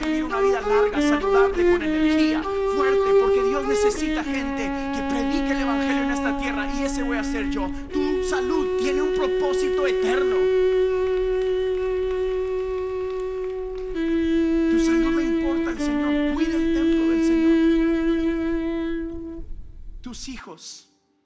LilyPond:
\new Staff \with { instrumentName = "viola" } { \time 4/4 \tempo 4 = 99 dis'8 g'8 gis'8 d'8 g'8 f'8 dis'4 | g'2 gis'8 dis'8 cis'4~ | cis'1~ | cis'4 fis'2.~ |
fis'1~ | fis'2. e'4~ | e'2 d'4 e'4~ | e'1 | }